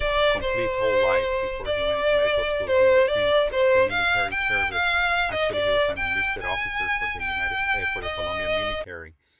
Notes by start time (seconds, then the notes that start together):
0.00 D5
0.41 C5
1.65 D5
2.67 C5
3.08 D5
3.52 C5
3.89 F5
4.31 G5
4.71 F5
5.31 D#5
5.52 D5
5.96 G5
6.40 G#5
7.19 G5
8.01 D#5